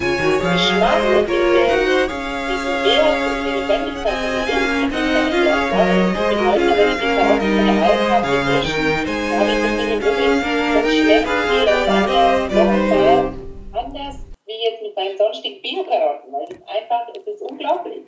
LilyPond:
<<
  \new Staff \with { instrumentName = "violin" } { \time 4/4 \tempo 4 = 144 gis''4 f''4 dis''4 cis''4 | fis''4 f''2.~ | f''4. fis''16 gis''2 fis''16~ | fis''8. f''4 dis''2 f''16~ |
f''4.~ f''16 dis''2 f''16~ | f''8. g''4 gis''2~ gis''16 | f''2 g''4 f''4 | g''8 f''8 dis''4 d''8 c''4. | }
  \new Staff \with { instrumentName = "violin" } { \time 4/4 cis''2 c''4 ais'4~ | ais'8 c''8 cis''2.~ | cis''4.~ cis''16 dis''4 f''4 dis''16~ | dis''4~ dis''16 cis''4. c''8 ais'8 gis'16~ |
gis'8. ais'2 c''4 cis''16~ | cis''16 c''8 ais'4 c''2~ c''16 | gis'4 ais'4. a'8 b'8 c''8 | d''4 c''4 b'4 g'4 | }
  \new Staff \with { instrumentName = "viola" } { \time 4/4 f'8 fis'8 gis'4. fis'8 f'4 | fis'4 gis'2.~ | gis'2~ gis'8. cis'4 dis'16~ | dis'8. f'8 gis'8 ais'4 gis'8 fis'8 f'16~ |
f'16 dis'8 cis'4 dis'4 gis'4~ gis'16~ | gis'8. dis'2.~ dis'16 | cis'4 d'4 dis'4 gis'4 | g'2 f'8 dis'4. | }
  \new Staff \with { instrumentName = "cello" } { \time 4/4 cis8 dis8 f8 fis8 gis4 ais4 | dis'4 cis'2.~ | cis'4.~ cis'16 c'4 ais4 c'16~ | c'8. cis'4 fis4 gis4 cis'16~ |
cis'16 c'8 ais8 gis8 g4 gis4 cis16~ | cis8. dis4 gis2~ gis16 | cis'4 ais4 dis'4 d'8 c'8 | b8 g8 c'4 g4 c4 | }
>>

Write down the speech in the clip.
diesen Geschmack und diese, diesen Wert und die Lebendigkeit von den Lebensmitteln kennengelernt habe. Und ich bin heute noch, wenn ich die Karotten von der Alp habe, die frischen, da habe ich so viel wie möglich, dann schmeckt die Lasagne nochmal anders wie jetzt mit meinen sonstigen Biokarotten, weil es einfach, es ist unglaublich.